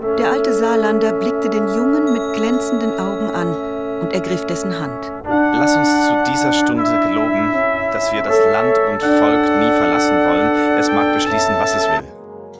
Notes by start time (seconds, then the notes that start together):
0.00 A3 C#4 A4 E5
5.24 D4 F#5
6.76 E4 E5
7.52 C#4
8.25 A3 A4 C#5
9.00 D4 D5 F#5
10.88 G5
11.25 C#4 E5 A5